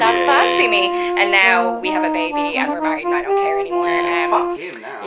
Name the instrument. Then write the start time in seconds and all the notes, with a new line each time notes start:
saxophone
0.01 F4
1.39 A#3
1.83 D#4
2.28 D4
2.54 C4
2.64 D4
2.76 D#4
3.00 F4
3.24 G4
3.65 F4